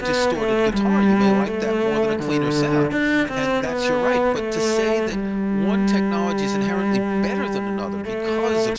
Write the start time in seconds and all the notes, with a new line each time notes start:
0.00 B3
0.35 A3
0.73 G3
1.46 A3
2.19 D3
2.91 D4
3.28 C4
3.64 B3
4.36 A3
5.12 G3
8.04 A3